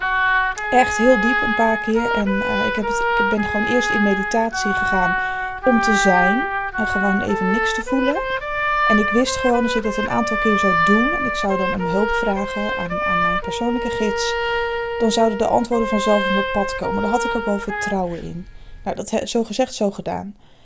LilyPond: \new Staff \with { instrumentName = "oboe" } { \time 4/4 \tempo 4 = 107 fis'4 gis'2~ gis'8 ais'8 | b'4 ais'4 gis'2 | fis'2 g'2 | fis'4 a'4 b'8 c''8 d''4~ |
d''8 c''8 b'8 c''8 d''2~ | d''8 c''8 ais'4 c''4 d''4 | ais'1 | c''2 ais'4. gis'8 | }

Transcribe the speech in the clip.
Echt heel diep een paar keer. En uh, ik, heb het, ik ben gewoon eerst in meditatie gegaan om te zijn en gewoon even niks te voelen. En ik wist gewoon als ik dat een aantal keer zou doen en ik zou dan om hulp vragen aan, aan mijn persoonlijke gids dan zouden de antwoorden vanzelf op mijn pad komen. Daar had ik ook wel vertrouwen in. Nou, dat zo gezegd, zo gedaan.